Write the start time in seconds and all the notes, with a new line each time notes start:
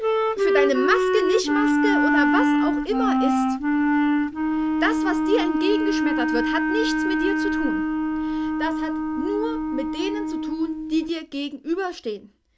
0.00 A4
0.36 G4
0.71 F#4
1.43 D4
2.88 C4
3.59 D4
4.31 D#4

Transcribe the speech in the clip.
für deine Maske, Nicht-Maske oder was auch immer ist. Das, was dir entgegengeschmettert wird, hat nichts mit dir zu tun. Das hat nur mit denen zu tun, die dir gegenüberstehen.